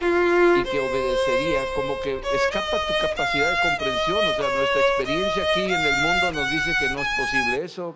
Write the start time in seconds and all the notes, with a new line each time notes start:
0.01 F4
0.64 C5
2.23 C#5
2.51 D#5
3.16 F5
3.78 D#5
4.40 C#5
5.05 D#5
5.68 F5
6.33 F#5
6.97 G#5